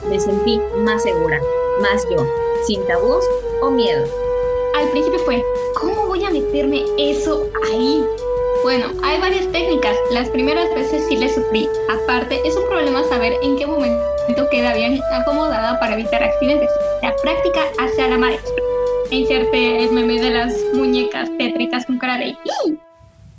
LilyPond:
\new Staff \with { instrumentName = "horn" } { \time 4/4 \tempo 4 = 88 gis'4 ais'4 b'4 ais'4 | b'4 ais'4 b'2~ | b'8 a'8 gis'2 a'4 | b'4 fis'4 b'4 a'4~ |
a'2 b'2 | d''2 e''4. d''8~ | d''4 cis''4 a'4 b'4 | a'2 gis'4 e'4 | }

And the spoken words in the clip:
me sentí más segura, más yo, sin tabús o miedo. Al principio fue, ¿cómo voy a meterme eso ahí? Bueno, hay varias técnicas. Las primeras veces sí le sufrí. Aparte, es un problema saber en qué momento queda bien acomodada para evitar accidentes. La práctica hace a la maestra. E inserte el meme de las muñecas tétricas con cara de